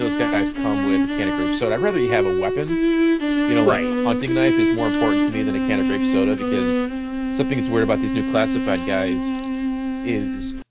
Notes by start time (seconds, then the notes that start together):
0.00 D4
0.55 C#4
1.07 D4
1.60 F#4
2.68 E4
3.20 D4
3.68 B3
4.27 E4
4.78 D4
5.31 C4
6.38 B3
6.88 C4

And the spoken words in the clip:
those guys come with a can of grape soda. I'd rather you have a weapon. You know, like Right. hunting knife is more important to me than a can of grape soda because something that's weird about these new classified guys is